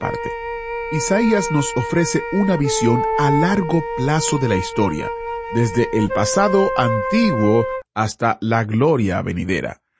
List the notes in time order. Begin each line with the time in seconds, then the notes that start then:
0.00 A#4
2.62 A4
3.47 A#4
6.08 C5